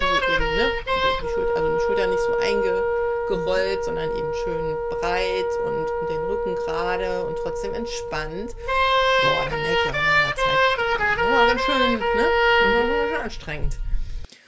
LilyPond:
\new Staff \with { instrumentName = "oboe" } { \time 4/4 \tempo 4 = 145 cis''8 c''8 ais'4 c''4 ais'4~ | ais'1~ | ais'1~ | ais'1~ |
ais'1~ | ais'4 c''2 ais'4 | d''4 c''4 ais'8 gis'8 ais'4 | c''4 ais'2. | }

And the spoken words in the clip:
Also eben, ne, die, die Schulter, also die Schulter nicht so eingerollt, sondern eben schön breit und, und den Rücken gerade und trotzdem entspannt. Boah, dann merke ich aber nach einer Zeit, boah, das war ganz schön, ne? Das war ganz schön anstrengend.